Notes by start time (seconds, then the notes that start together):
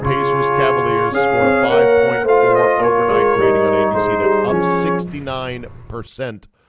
0.00 C#3 F4 G#4 C#5
1.11 C#4 G#4 C#5 F5
1.41 C4
1.68 A#3 A#4 F#5
2.22 A3 F4 C5 F5
2.55 D#5
2.78 A#3 A#4 C#5
3.09 G#3
3.37 G3 D#4
3.93 G#3 G#4 C5
4.20 G3
4.47 F3 C#4 C#5